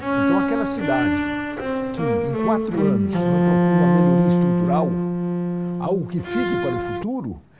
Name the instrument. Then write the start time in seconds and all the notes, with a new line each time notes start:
double bass
0.00 C#4
0.79 D4
1.59 C4
1.97 A#3
2.33 A3
2.74 G3
3.13 F3
6.24 F4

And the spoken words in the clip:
Então aquela cidade que em quatro anos não procura uma melhoria estrutural, algo que fique para o futuro,